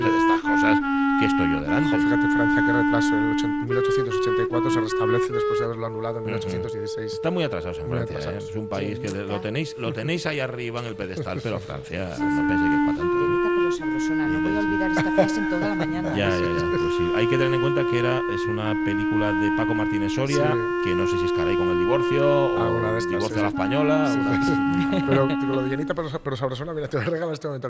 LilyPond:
\new Staff \with { instrumentName = "clarinet" } { \time 4/4 \tempo 4 = 74 e'8 d'8 cis'4 d'2~ | d'8 g'8 fis'8 e'8 fis'8 gis'8 a'4~ | a'1~ | a'2. d'4 |
f'4 dis'2. | f'2. dis'4~ | dis'4 f'2.~ | f'8. dis'16 cis'2. | }